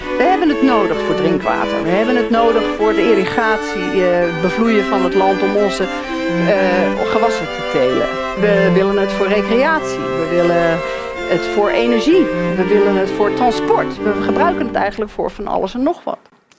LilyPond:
<<
  \new Staff \with { instrumentName = "violin" } { \time 4/4 \tempo 4 = 129 b'4 cis''4 d''4 e''8 d''8 | cis''4 d''4 e''4 fis''4~ | fis''4 g''4 e''4 g''4 | e''8 f''8 g''2 f''4~ |
f''4 e''4 d''2~ | d''4 e''2. | f''4 d''4 c''4 ais'4 | a'2 g'2 | }
  \new Staff \with { instrumentName = "violin" } { \time 4/4 fis'8 gis'8 a'2 b'4 | a'4 gis'4 a'2~ | a'4 g'2.~ | g'4 c''4 b'4 c''4 |
d''4. c''4. b'4~ | b'4 c''2.~ | c''4 ais'8 a'8 g'2~ | g'4 fis'4 d'2 | }
  \new Staff \with { instrumentName = "viola" } { \time 4/4 d'4 e'4 fis'4 e'4~ | e'4 d'4 e'4 d'4~ | d'2 c'4 d'4 | c'8 d'8 e'4 d'4 a'4 |
g'2 a'4 g'4~ | g'1 | f'2 dis'4 d'4 | dis'4 d'8 c'8 ais2 | }
  \new Staff \with { instrumentName = "cello" } { \time 4/4 b4 a4 gis8 fis8 gis4 | a4 b4 cis'4 d'4~ | d'4 b4 c'4 b4 | c'4. f8 g4 a4 |
b4 c'4 f4 g4~ | g4 c4 c'4 ais4 | a4 ais4 dis8 f8 g4 | c4 d4 g,2 | }
>>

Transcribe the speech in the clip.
We hebben het nodig voor drinkwater. We hebben het nodig voor de irrigatie, uh, bevloeien van het land om onze uh, gewassen te telen. We willen het voor recreatie. We willen het voor energie. We willen het voor transport. We gebruiken het eigenlijk voor van alles en nog wat.